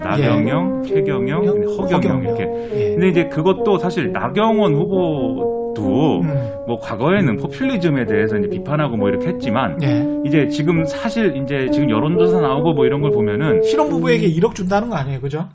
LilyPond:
\new Staff \with { instrumentName = "tuba" } { \time 4/4 \tempo 4 = 134 dis'8 d'8 c'4 g4 gis4 | cis'8 c'8 ais4 gis4 cis'4 | ais4 fis4 gis4 cis'8 c'8 | ais4 c'4 cis'2 |
cis4 cis'4 a8 gis8 fis4 | b4 cis'4 d'2 | cis'2 d'4 a4 | b8 a8 gis4 a4 e4 | }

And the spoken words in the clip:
나경영, 예. 최경영, 허경영, 허경영, 이렇게. 예. 근데 이제 그것도 사실 나경원 후보 도, 음. 뭐, 과거에는 포퓰리즘에 대해서 이제 비판하고 뭐 이렇게 했지만, 예. 이제 지금 사실 이제 지금 여론조사 나오고 뭐 이런 걸 보면은. 실업부부에게 1억 준다는 거 아니에요, 그죠?